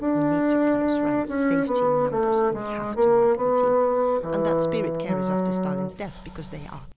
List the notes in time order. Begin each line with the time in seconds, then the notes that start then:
0.00 D4
1.28 C#4
1.66 B3
2.10 A3
2.53 G#3
2.95 A#3
3.36 B3
4.22 E3
5.06 F#3